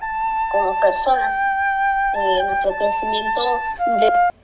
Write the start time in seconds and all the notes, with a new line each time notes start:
0.00 A5
1.07 G5
2.14 A5
2.38 G5
2.68 A5
3.78 F5